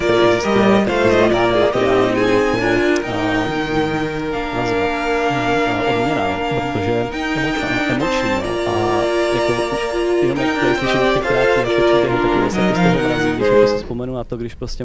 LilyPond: <<
  \new Staff \with { instrumentName = "violin" } { \time 4/4 \tempo 4 = 139 d''4 dis''4 f''8 dis''8 d''4 | dis''4 gis''2 g''4~ | g''2 f''2~ | f''1~ |
f''8 g''2 a''4 ais''8~ | ais''1 | g''2 f''4 d''4 | ais'4 dis''8 f''8 fis''4 c''4 | }
  \new Staff \with { instrumentName = "violin" } { \time 4/4 ais'2 c''4 ais'8 gis'8 | g'4 gis'4 ais'2~ | ais'1~ | ais'1~ |
ais'2~ ais'8 c''4 d''8~ | d''1 | ais'4 dis''8 d''8 c''4 ais'4 | f'4 ais'2 gis'4 | }
  \new Staff \with { instrumentName = "viola" } { \time 4/4 f'4 g'4 f'2 | dis'2 f'4 dis'4~ | dis'2 d'2~ | d'1~ |
d'8 dis'2. f'8~ | f'2~ f'8 ais'8 f'4 | dis'8 f'8 g'4 a'4 f'4 | d'4 dis'2. | }
  \new Staff \with { instrumentName = "cello" } { \time 4/4 ais4 g4 a4 ais4 | c'2 d'4 dis'4 | dis2 ais2~ | ais1~ |
ais8 dis'4 d'4 c'4 ais8~ | ais1 | dis'8 d'8 c'4 f'4 ais4~ | ais8 gis8 fis8 f8 dis4 gis4 | }
>>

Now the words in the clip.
tady existuje takzvaná nemateriální, jako, a, mm, jak to nazvat, Odměna? Uh, odměna, jo, mm-hmm. protože Emoční. Uh, emoční, jo. A jako jenom jak tady slyším ty krátké vaše příběhy, tak mi zase jako z toho mrazí, když jako si vzpomenu na to, když prostě